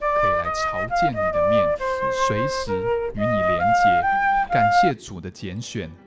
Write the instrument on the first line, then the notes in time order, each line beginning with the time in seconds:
flute
0.00 D5
0.43 D#5
0.89 F5
1.14 D#5
1.32 D5
1.79 C5
2.66 A#4
3.17 D#5
3.59 F5
4.01 G5
4.49 F5